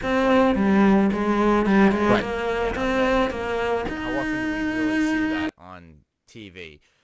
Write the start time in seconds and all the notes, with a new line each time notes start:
0.03 C4
0.55 G3
1.12 G#3
1.65 G3
1.91 G#3
2.19 A#3
2.75 C4
3.30 A#3
3.89 D#4